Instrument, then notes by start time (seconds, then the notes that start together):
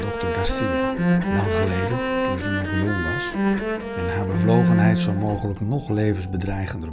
cello
0.00 A#3
0.48 C4
0.97 F3
1.23 G3
1.44 A3
1.67 A#3
1.90 C4
2.40 D4
2.65 D#4
2.86 F4
3.34 G3
3.59 A3
3.80 A#3
4.32 F3